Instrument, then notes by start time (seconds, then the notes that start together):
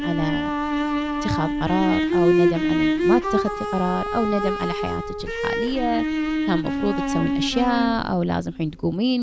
viola
0.00 D4
1.66 D#4
2.09 F4
2.55 D#4
2.99 F4
3.23 G4
3.45 G#4
5.27 A#4
5.75 D#4
6.63 C#4
7.51 C4